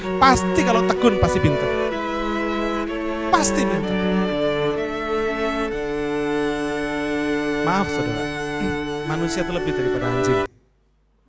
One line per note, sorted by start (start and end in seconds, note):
0.00 0.93 F#3
0.00 1.90 F#4
0.00 0.96 A#4
0.00 0.97 C#5
0.93 1.41 B3
0.93 2.87 B4
0.93 1.90 D5
1.44 1.92 A3
1.90 2.87 G#3
1.90 3.81 E4
1.90 2.85 E5
2.87 3.35 A3
2.87 10.02 A4
2.87 3.83 C#5
3.36 3.81 G3
3.81 4.29 F#3
3.81 5.25 D4
3.81 4.77 D5
4.31 4.75 D3
4.75 5.70 A3
4.75 5.71 E5
5.27 5.72 C#4
5.71 9.52 D3
5.71 9.04 D4
5.71 9.99 F#5
9.04 9.52 E4
9.54 10.46 D4
9.54 10.00 F#4
10.00 10.46 G4
10.00 10.46 B4
10.00 10.46 E5